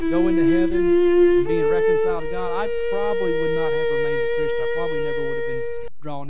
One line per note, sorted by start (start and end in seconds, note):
0.00 0.72 E4
0.72 1.45 F4
1.45 2.19 A4
2.19 5.88 A#4